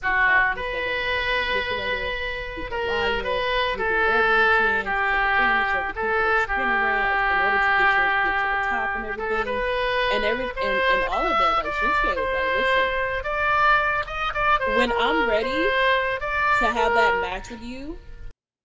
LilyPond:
\new Staff \with { instrumentName = "oboe" } { \time 4/4 \tempo 4 = 111 fis'4 b'2.~ | b'4 ais'4 b'4 a'4~ | a'4 g'2 a'4 | g'1~ |
g'4 a'8 b'2 c''8~ | c''8 e''4 d''4 c''4.~ | c''8 d''4. dis''8 d''8 c''8 ais'8~ | ais'8 c''4. d''4 ais'4 | }